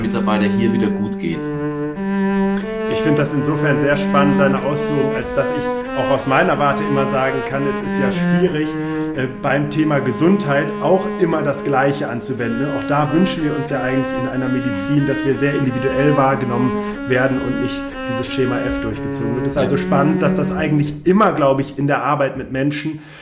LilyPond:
\new Staff \with { instrumentName = "cello" } { \time 4/4 \tempo 4 = 92 g2 d4 g4 | a4 d4 g4 a4 | b4 c'8 ais8 gis4 ais8 gis8 | g8 f8 dis4 gis2~ |
gis2. cis'4 | c'8 ais8 c'4 cis'4 dis'8 cis'8 | c'4 gis4 cis'4. c'8 | cis'4 cis4 fis2 | }